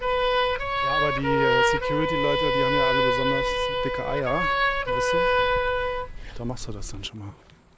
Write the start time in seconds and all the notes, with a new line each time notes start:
0.00 B4
0.59 C#5
1.23 A#4
1.80 B4
4.25 C#5
4.85 B4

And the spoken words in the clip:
Ja, aber die äh, Security-Leute, die haben ja alle besonders dicke Eier, weißt du? Da machst du das dann schon mal.